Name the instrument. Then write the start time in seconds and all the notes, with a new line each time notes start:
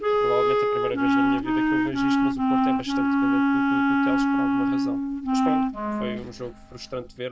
clarinet
0.00 G#4
0.93 C#4
1.42 D#4
1.90 C#4
2.34 C4
2.85 C#4
5.23 C4
5.70 G#3